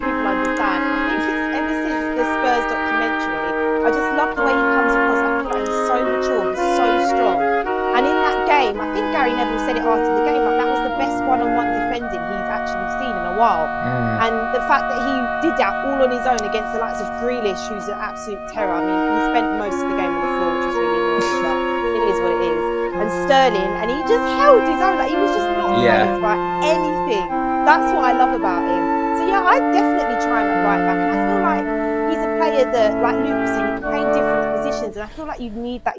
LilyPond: <<
  \new Staff \with { instrumentName = "flute" } { \time 4/4 \tempo 4 = 55 c''4 ais'2. | cis''4 dis''4 f''4 fis''4 | gis''4 fis''4 f''4 dis''4~ | dis''1~ |
dis''4 fis''4 gis''4 ais''4~ | ais''4 gis''4 g''4 f''4 | a''4 g''4 a''4 f''4~ | f''4 e''2 d''4 | }
  \new Staff \with { instrumentName = "oboe" } { \time 4/4 gis'2 g'4. fis'8 | f'4 dis'4 b'8 ais'16 gis'16 ais'4 | b'4 ais'4. gis'8 fis'4~ | fis'1~ |
fis'4 ais'4 cis''2~ | cis''4 c''2.~ | c''4. ais'8 a'2~ | a'2~ a'8 g'8 fis'4 | }
  \new Staff \with { instrumentName = "clarinet" } { \time 4/4 dis'1 | cis'4 gis'8 fis'8 f'8 fis'16 gis'16 fis'4 | dis'2 d'4 ais4~ | ais1~ |
ais4 dis'4 f'2~ | f'2 e'4 f'4~ | f'4 e'2 d'4~ | d'2 cis'4 a4 | }
  \new Staff \with { instrumentName = "bassoon" } { \time 4/4 c'8 cis'8 dis'2 dis4 | ais4 c'4 cis'4 dis'4 | gis4 ais4 ais,4 dis4~ | dis1~ |
dis4 dis'4 cis'8 c'8 ais8 c'8 | ais4 f4 c'4 d'16 gis16 g8 | f4 c'4 cis'4 d'4 | f8 g8 a4 a,4 d4 | }
>>